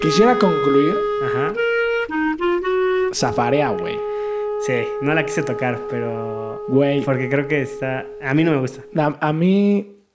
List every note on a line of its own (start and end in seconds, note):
0.00 1.54 G#4
1.54 2.07 A#4
2.08 2.34 D#4
2.39 2.61 F4
2.61 3.11 F#4
3.11 9.11 G#4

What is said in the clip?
Quisiera concluir Ajá. Zafarea, güey. Sí, no la quise tocar, pero. Güey. Porque creo que está. A mí no me gusta. A, a mí